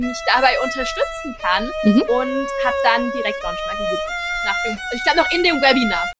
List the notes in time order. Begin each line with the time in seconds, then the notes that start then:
0.02 E5
1.39 D#5
2.07 C#5
3.40 D#5
4.07 F5
4.77 F#5
5.48 F5